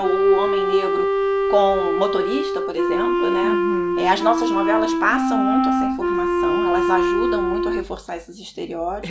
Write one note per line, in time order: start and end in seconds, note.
0.00 2.75 G4
2.75 4.13 F4
4.16 5.09 E4
5.09 5.98 C4
5.98 7.83 F4